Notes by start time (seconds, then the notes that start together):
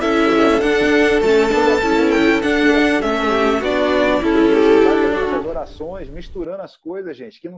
0.00 C#4 E4 A4 E5
0.60 D4 F#5
1.21 A3 C#4 A5
1.49 B3 D4
1.82 C#4 E4
2.10 G5
2.42 D4 F#5
3.01 A3 C#4 E5
3.28 G4
3.59 B3 D4 F#4 D5
4.21 C#4 E4 A4
4.52 G4
4.83 D4
5.11 D4 F#4
5.29 C#4